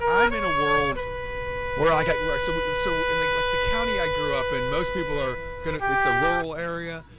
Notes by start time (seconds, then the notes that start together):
0.00 A#4
0.30 C#5
0.95 B4
5.79 G4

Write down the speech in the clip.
I'm in a world where like I, where, so we- so in the, like the county I grew up in, most people are gonna. It's a rural area.